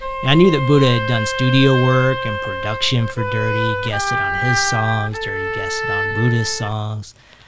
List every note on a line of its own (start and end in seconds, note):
0.00 3.16 C5
3.16 3.91 B4
3.91 5.09 G4
5.12 6.70 A4